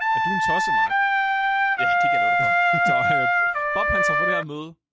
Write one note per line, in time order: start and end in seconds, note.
0.00 0.88 A5
0.89 1.77 G5
1.77 3.54 F5
3.54 4.42 D5